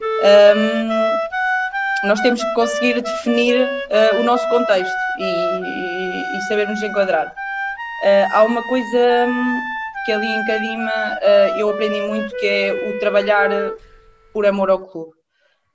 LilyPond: \new Staff \with { instrumentName = "clarinet" } { \time 4/4 \tempo 4 = 139 a'4 d''4 e''4 fis''4 | g''4 fis''8 e''8 d''4 e''8 d''8 | cis''4 d''4 e''4 fis''4 | e''4 fis''2.~ |
fis''4 g''4 ais''2~ | ais''4 a''2 g''4~ | g''4 fis''4 e''4 d''4 | cis''8 b'2~ b'8 a'4 | }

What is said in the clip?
um, nós temos que conseguir definir uh, o nosso contexto e, e, e sabermos enquadrar. Uh, há uma coisa que ali em Cadima uh, eu aprendi muito que é o trabalhar por amor ao clube.